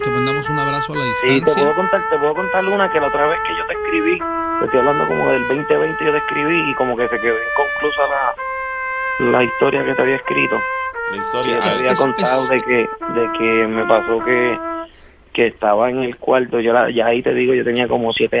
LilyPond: \new Staff \with { instrumentName = "trumpet" } { \time 4/4 \tempo 4 = 129 gis'4 a'4 b'4 a'4~ | a'4 b'4 a'2 | gis'4 e'4 a'4 b'4 | a'2. d''4~ |
d''2 c''2~ | c''4 b'4 c''4. ais'8 | a'1 | e'4. f'4 e'4. | }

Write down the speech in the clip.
Te mandamos un abrazo a la Sí, distancia. te puedo contar, te puedo contar una que la otra vez que yo te escribí, te estoy hablando como del 2020 yo te escribí y como que se quedó inconclusa la, la historia que te había escrito. La historia. yo te había es- contado es- de que de que me pasó que que estaba en el cuarto, yo la, ya ahí te digo, yo tenía como siete